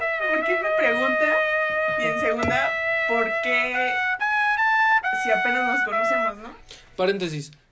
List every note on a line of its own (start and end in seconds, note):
0.00 0.20 E5
0.20 0.42 D#5
0.42 0.63 E5
0.63 2.37 D#5
2.37 3.69 E5
3.73 4.17 F#5
4.19 4.57 G#5
4.57 5.01 A5
5.03 5.90 F#5
5.90 6.34 E5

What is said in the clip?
¿Por qué me pregunta? Y en segunda, ¿por qué si apenas nos conocemos, no? Paréntesis.